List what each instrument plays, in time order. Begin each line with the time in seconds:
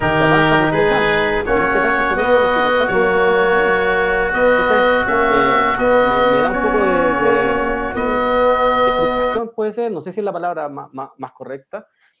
0.00 tuba D#3, trombone D#4, oboe G4 A#4
0.71 tuba G#3, oboe G#4 B4
1.45 tuba A#3, trombone C#4, oboe F#4 C#5
2.15 tuba B3, trombone B3, oboe D#5
2.87 tuba F#3, trombone A#3, oboe C#5
4.33 trombone B3, tuba B3, oboe D#5
5.04 tuba A#3, trombone C#4, oboe E5
5.77 tuba B3, trombone B3, oboe D#5
6.50 trombone C#4, oboe C#5
7.21 tuba A#3
7.94 trombone B3, tuba B3, oboe D#5